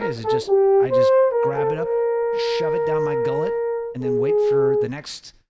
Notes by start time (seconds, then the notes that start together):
0.00 A#4
0.23 A4
0.47 G4
0.89 C5
1.31 A#4
1.54 A4
1.76 A#4
4.00 G#4